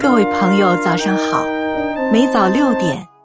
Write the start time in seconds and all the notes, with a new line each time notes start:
0.00 D4 F4 A#4 F5
0.98 D#4 G5
1.74 D4
1.95 C4 C5 A5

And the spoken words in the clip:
各位朋友，早上好！每早六点